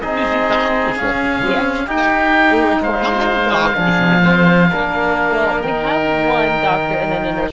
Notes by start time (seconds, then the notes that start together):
0.00 C4 D#4 G#4 D#5
0.95 C#4 F5
1.42 C4
1.86 D#4 G4 G5
2.80 G#3 C5 F5
3.74 F3 D4 G#4
4.22 C4 C5
4.70 A#3 D4 A#4
5.61 D#3 D#4 G5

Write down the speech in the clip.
busy doctor's office. What do you expect? we were short. How many doctors are in that office anyway? Well, we have one doctor and then a nurse